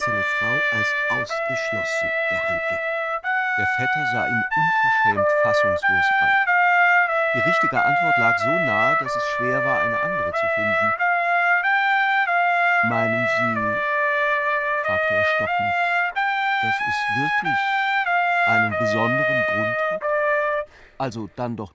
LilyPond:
\new Staff \with { instrumentName = "trumpet" } { \time 4/4 \tempo 4 = 93 d''2 e''2~ | e''4 fis''2 a''4 | d''4 g''4 f''4 e''4 | f''4 e''4 d''2 |
e''4 f''4 g''4 f''4 | e''4 d''2 dis''4 | f''4 g''4 gis''4 g''4 | f''4 dis''2 d''4 | }